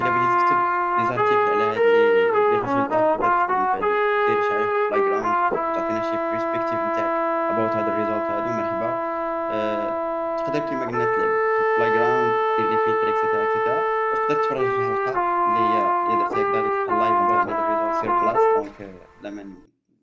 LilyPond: \new Staff \with { instrumentName = "trombone" } { \time 4/4 \tempo 4 = 103 f'2 gis'4 ais'4 | gis'8 cis'8 dis'8 f'8 fis'8 gis'4.~ | gis'8 g'8 f'8 e'2~ e'8~ | e'1~ |
e'2~ e'8. a'4~ a'16~ | a'1~ | a'4 g'4 f'2 | g'4 f'4 e'4 f'8 a'8 | }